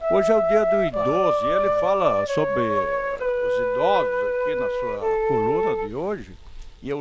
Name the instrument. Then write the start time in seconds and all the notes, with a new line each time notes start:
flute
0.00 E5
0.92 D5
2.27 C#5
3.19 B4
5.00 A4